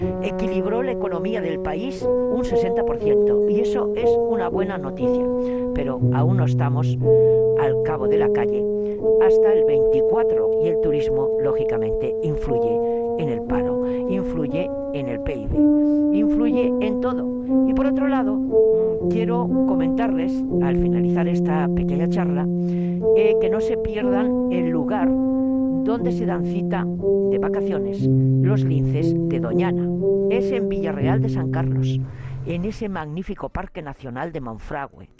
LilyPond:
\new Staff \with { instrumentName = "tuba" } { \time 4/4 \tempo 4 = 60 fis2 b8 ais8 gis4 | ais8 fis8 b4 b,4 a4 | gis4 a2.~ | a8 ais4 b4 cis'4 d'8~ |
d'8 b4 c'4 a8 f8 c'8~ | c'8 f2~ f8 a4 | b4 c'4 f4 g4 | c4 e8 f8 g4 c4 | }